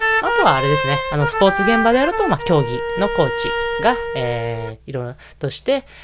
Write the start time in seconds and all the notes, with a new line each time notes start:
0.00 A4
0.25 A#4
0.45 C5
1.19 A#4
1.32 A4
1.45 G4
1.90 C5
2.10 A4
2.39 A#4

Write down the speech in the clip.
あとはあれですね、あの、スポーツ現場であると、まあ、競技のコーチが、えー、いろいろとして